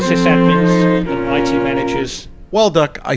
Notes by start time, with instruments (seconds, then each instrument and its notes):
0.00 cello F3, viola C4, horn A4, flute C5
0.54 viola D#4
1.04 cello A#2, viola C#4, horn F4, flute A#4